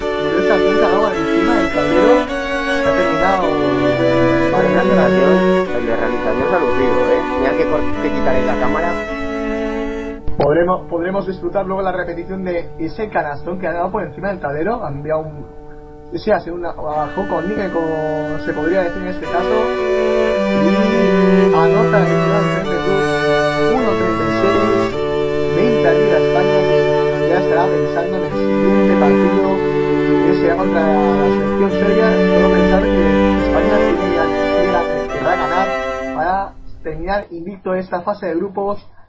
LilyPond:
<<
  \new Staff \with { instrumentName = "violin" } { \time 4/4 \tempo 4 = 53 d''4 e''4 fis''8 e''8 d''4 | cis''4 b'2 e''4~ | e''4 fis''2.~ | fis''1~ |
fis''4 d''2 e''4 | fis''4 e''4 d''2~ | d''4 b'4 a'4 b'4 | d''4 b'8 c''8 d''4 e''4 | }
  \new Staff \with { instrumentName = "violin" } { \time 4/4 a'4. b'8 cis''4 fis'8 b'8~ | b'8 ais'8 fis'2 b'4 | a'1~ | a'1~ |
a'4 b'2~ b'8 cis''8 | d''4 cis''4 a'2~ | a'4 d'2. | a'4 g'2. | }
  \new Staff \with { instrumentName = "viola" } { \time 4/4 fis'4 e'8 d'8 cis'4 d'8 e'8 | fis'4 d'2. | cis'4 d'2.~ | d'1~ |
d'4 fis'4 g'2 | a'4. g'8 fis'2~ | fis'4 g'4 fis'4 g'4 | d'2. c'4 | }
  \new Staff \with { instrumentName = "cello" } { \time 4/4 d'4 cis'8 b8 ais4 b4 | fis4 b2 gis4 | a4 d2.~ | d2. d'4~ |
d'4 b8 a8 g8 fis8 e4 | d4 a,4 d2~ | d4 g4 d4 g4 | fis4 g8 a8 b4 c'4 | }
>>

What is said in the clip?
curiosa acción que ha dado encima del tablero. Ha terminado Pues la- realización, el de realización se ha lucido, ¿eh? Mira que, que quitar ahí la cámara. Podremos, podremos disfrutar luego la repetición de ese canastón que ha dado por encima del tablero. Ha enviado un. Sí, ha una. Bajó con Nique, como se podría decir en este caso. Y anota adicional Fren Petrus 1.36, 20 arriba España, que ya estará pensando en el siguiente partido que será contra la, selección serbia. Solo pensar que España tiene que, quiere, querrá ganar para terminar invicto esta fase de grupos